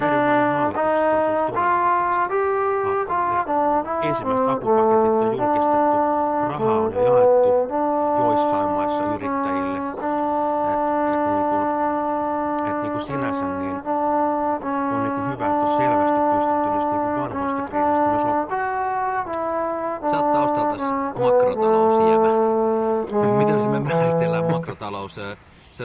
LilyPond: \new Staff \with { instrumentName = "trombone" } { \time 4/4 \tempo 4 = 78 d'4 dis'4 f'4 g'4 | f'8 d'8 e'8 c'8 a4 d'4~ | d'8 a8 b4 d'2 | cis'4 d'2.~ |
d'4 cis'4 d'4 cis'4 | d'2~ d'8 cis'8 d'4 | fis'4 e'4 d'4 cis'8 b8 | a2 gis4 e4 | }